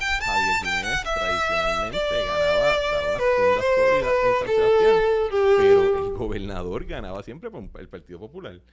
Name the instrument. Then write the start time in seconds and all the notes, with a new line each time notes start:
violin
0.00 G5
0.20 A5
0.64 G5
0.83 F#5
1.04 E5
1.92 D5
3.19 B4
3.60 C5
4.02 B4
4.46 A4
5.30 G4